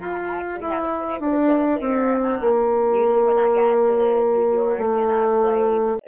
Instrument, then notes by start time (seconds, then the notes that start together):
bassoon
0.00 F4
0.60 E4
1.19 D4
1.79 C4
2.40 A#3
4.77 A3